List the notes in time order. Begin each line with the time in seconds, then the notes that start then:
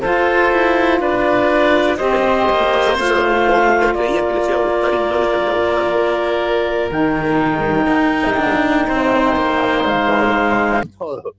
0.00 F4 A4 C5
0.52 E4
1.00 D4 B4 D5
1.96 C4 G4 C5 D#5
2.49 A#3
2.96 A3 F4 F5
3.94 A#3 A#4 D5
6.89 D#3 D#4 G5
7.86 D#4
8.36 D4
8.87 C4 C5
9.36 A#3
9.84 G#3 F5